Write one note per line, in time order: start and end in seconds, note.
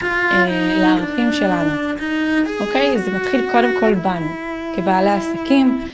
0.01 0.48 F4
0.48 0.97 D#4
0.99 1.98 D4
1.98 2.45 D#4
2.45 2.94 G#4
2.94 3.93 F#4
3.93 5.90 E4